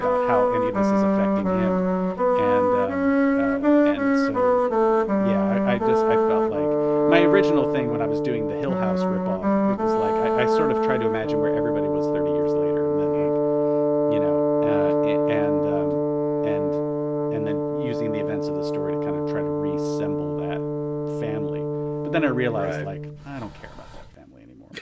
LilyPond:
\new Staff \with { instrumentName = "bassoon" } { \time 4/4 \tempo 4 = 83 b4 g4 fis4 b4 | cis'4 d'8 cis'8 b8 a8 g4 | a4 d2. | fis4 g8 a2 d8~ |
d1~ | d1~ | d1~ | d1 | }